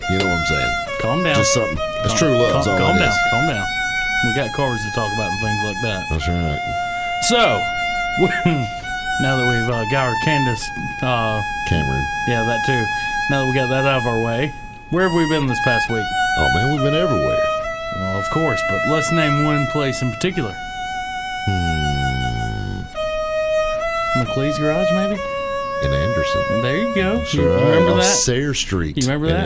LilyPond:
\new Staff \with { instrumentName = "violin" } { \time 4/4 \tempo 4 = 68 f''4 cis''4 dis''4 f''4 | fis''4 gis''2 f''4~ | f''2 fis''4 a''4 | gis''1~ |
gis''4 ais''8 gis''8 fis''4 dis''4 | e''2. fis''4~ | fis''2 dis''4 e''8 dis''8~ | dis''8 cis''2~ cis''8 b'4 | }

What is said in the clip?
You know what I'm saying? Calm down. Just something. It's Calm- true love. Calm, all calm down. is. Calm down. We got cars to talk about and things like that. That's right. So, now that we've uh, got our Candace, uh, Cameron. yeah, that too. Now that we got that out of our way, where have we been this past week? Oh, man, we've been everywhere. Well, of course, but let's name one place in particular. Hmm. McLee's Garage, maybe? In Anderson. And there you go. That's you, you right. remember on that? Sayre Street. You remember in that?